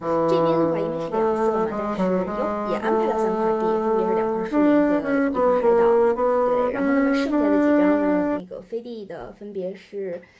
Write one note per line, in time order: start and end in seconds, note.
0.00 1.11 E3
1.11 1.67 A3
1.70 1.97 G#3
1.97 2.25 F#3
2.25 2.80 G#3
2.80 4.49 A3
4.50 5.02 D4
5.02 5.30 C#4
5.33 5.61 B3
5.61 6.15 A#3
6.15 6.71 B3
6.72 7.28 C#4
7.29 8.40 D4